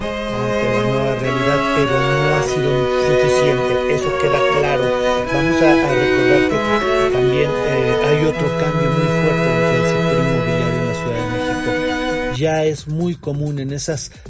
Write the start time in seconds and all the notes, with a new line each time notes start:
0.00 G#3 G#4 C5 D#5
1.23 C#4 C#5 E5
1.85 A#3 F#4 F#5
2.45 B3 B4 D#5
4.00 A#3 C#5
4.63 B3 B4 D#5
5.24 E4 G#5
5.88 D#4 F#4 F#5
6.49 G#3 G#4 E5
6.79 A3 F#4 C#5
7.11 B3 B4 D#5
7.43 G#4
7.70 A4
8.32 E3 G#4 E5
11.11 B3 D#4 F#5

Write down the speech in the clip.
ante la nueva realidad, pero no ha sido suficiente. Eso queda claro. Vamos a, recordar que también eh, hay otro cambio muy fuerte dentro del sector inmobiliario en la Ciudad de México. Ya es muy común en esas